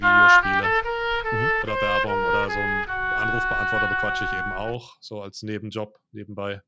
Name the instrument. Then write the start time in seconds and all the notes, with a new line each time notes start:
oboe
0.02 F4
0.41 G4
0.62 A4
0.84 A#4
1.23 A4
1.66 C5
2.07 A#4
2.47 G#4
2.87 F#4